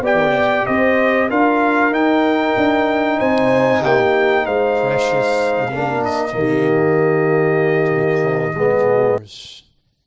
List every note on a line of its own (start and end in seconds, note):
0.00 0.63 B3
0.00 1.29 G4
0.00 0.66 D5
0.00 0.66 G5
0.66 1.30 C4
0.66 1.29 C5
0.66 1.29 D#5
1.29 1.91 D4
1.29 1.92 F4
1.29 3.18 A#4
1.29 1.93 F5
1.91 2.54 D#4
1.91 5.71 D#4
1.91 3.19 G5
2.57 3.20 D4
3.18 3.83 C4
3.18 3.80 C5
3.18 3.82 G#5
3.80 4.46 A#3
3.80 4.43 G4
3.80 4.46 G5
4.44 5.72 G#3
4.44 5.70 C5
4.44 6.04 F5
5.71 6.34 A#3
5.71 6.31 D4
5.71 6.34 A#4
6.04 9.18 D#5
6.31 8.55 D#3
6.31 8.52 A#3
6.37 8.56 G4
8.55 9.18 G#3
8.55 9.18 B3
8.55 9.18 G#4